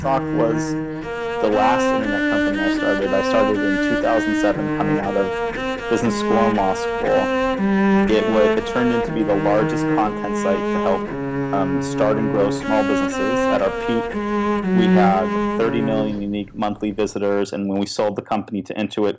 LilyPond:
\new Staff \with { instrumentName = "cello" } { \time 4/4 \tempo 4 = 119 dis2 ais4 c'4 | d'4 dis'8 d'8 c'4 d'4 | dis'4 dis4 ais4 c'8 ais8 | gis4 ais4 c'4 g4 |
a4 ais4 dis2 | gis2 cis2~ | cis4 cis'4 c'4 ais4 | gis4 fis4 gis4 cis4 | }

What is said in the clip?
Docstoc was the last internet company I started. I started in 2007, coming out of business school and law school. It was it turned into be the largest content site to help um, start and grow small businesses. At our peak, we had 30 million unique monthly visitors, and when we sold the company to Intuit,